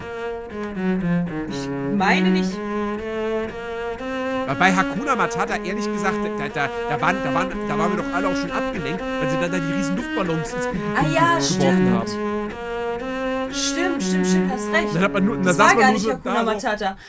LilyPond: \new Staff \with { instrumentName = "cello" } { \time 4/4 \tempo 4 = 120 ais4 gis8 fis8 f8 dis8 cis4 | fis4 gis4 a4 ais4 | c'4 cis'4 ais4 gis4~ | gis4 ais4 c'4 gis4 |
cis'4 c'8 ais8 c'4 cis'4 | dis'8 ais8 b8 gis8 cis'8 cis8 fis4 | gis4 ais4 c'4 cis'4 | fis4 gis4 cis2 | }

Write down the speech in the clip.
Ich meine nicht. Bei Hakuna Matata, ehrlich gesagt, da, da, da, waren, da, waren, da waren wir doch alle auch schon abgelenkt, weil sie dann da die riesen Luftballons ins Publikum ah, ja, geworfen stimmt. haben. Stimmt, stimmt, stimmt, hast recht. Dann hat man nur, dann das war gar nicht so, Hakuna Matata.